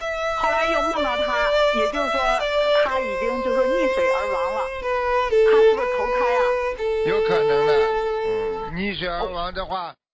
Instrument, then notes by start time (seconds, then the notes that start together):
violin
0.00 E5
0.95 D5
1.94 E5
2.39 D5
2.89 C5
4.82 B4
5.30 A4
5.77 B4
6.77 A4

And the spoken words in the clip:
后来又梦到他，也就是说他已经就是说溺水而亡了，他是不是投胎啊？有可能的。嗯，溺水而亡的话，